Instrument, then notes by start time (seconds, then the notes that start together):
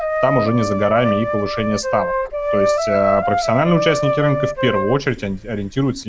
flute
0.00 D#5
0.45 D5
1.82 C5
2.32 D5
2.77 E5
3.22 F5
3.42 E5
3.64 D5
4.55 C5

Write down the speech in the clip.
там уже не за горами и повышение ставок. То есть э, профессиональные участники рынка в первую очередь ориентируются